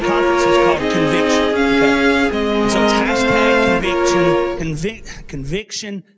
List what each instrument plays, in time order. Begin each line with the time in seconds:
0.00 cello A#3, viola F4, violin A#4 C#5
0.76 cello C4, viola D#4, violin G#4 D#5
1.51 cello C#4, viola C#4, violin F5
2.30 cello G#3, viola C4, violin D#5
2.69 violin A#4
3.04 cello A3, violin C5 F5
3.81 cello A#3, viola F4, violin A#4 C#5